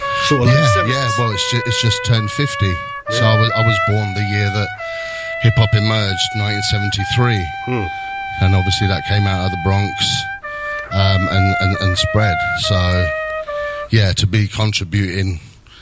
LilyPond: \new Staff \with { instrumentName = "trumpet" } { \time 4/4 \tempo 4 = 138 cis''4 d''4 cis''4 b'4~ | b'4 cis''2 d''4 | e''4 fis''2 e''4~ | e''2 fis''2 |
g''1~ | g''1 | d''4 e''4 f''4 d''8 dis''8 | f''4 dis''2 d''4 | }